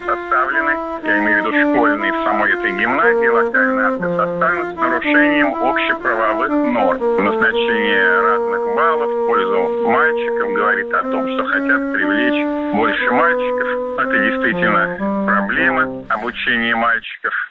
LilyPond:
\new Staff \with { instrumentName = "bassoon" } { \time 4/4 \tempo 4 = 120 f'4 e'4 dis'4 d'4 | e'4 f'4 ais4 c'4 | f4 f'8 e'8 d'4 e'4 | f'8 e'8 d'8 c'8 ais8 a8 ais4~ |
ais1~ | ais2 c'4 cis'4 | d'2 b2 | c'4 f4 g4 c4 | }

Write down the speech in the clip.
составлены, я имею в виду школьные в самой этой гимназии, локальные акты составлены с нарушением общеправовых норм. Назначение разных баллов в пользу мальчиков говорит о том, что хотят привлечь больше мальчиков. Это действительно проблема обучения мальчиков.